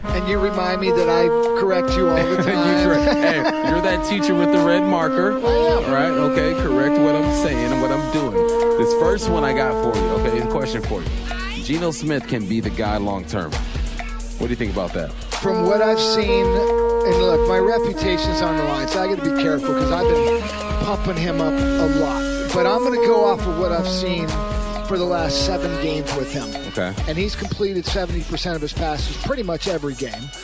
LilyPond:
\new Staff \with { instrumentName = "bassoon" } { \time 4/4 \tempo 4 = 72 gis4 ais4 c'4 d'4 | dis'4 d'4 c'8 ais8 c'4 | d'4 dis'4 ais4 a4~ | a4 ais2.~ |
ais2~ ais8 a4 ais8~ | ais4. dis'4. cis'8 c'8 | ais8 gis4 cis'4. b8 ais8 | gis8 fis8 gis4 cis2 | }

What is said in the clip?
And you remind me that I correct you all the time. you hey, you're that teacher with the red marker. I am. All right, okay, correct what I'm saying and what I'm doing. This first one I got for you, okay, a question for you. Geno Smith can be the guy long term. What do you think about that? From what I've seen, and look, my reputation's on the line, so I got to be careful because I've been pumping him up a lot. But I'm going to go off of what I've seen for the last seven games with him. Okay. And he's completed 70% of his passes pretty much every game.